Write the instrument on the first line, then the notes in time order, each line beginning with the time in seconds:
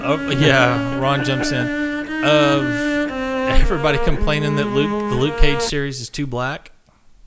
cello
0.00 C#4
1.02 D4
2.06 D#4
2.58 D4
3.08 C4
3.61 A#3
4.18 G#3
5.20 A#3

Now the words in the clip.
oh, yeah, Ron jumps in of everybody complaining that Luke the Luke Cage series is too black.